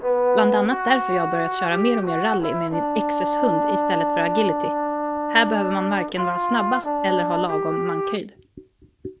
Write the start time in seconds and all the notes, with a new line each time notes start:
0.00 B3
0.69 F#4
1.71 G4
2.06 F#4
2.42 E4
2.71 D4
6.17 F4
6.83 D4
7.48 G4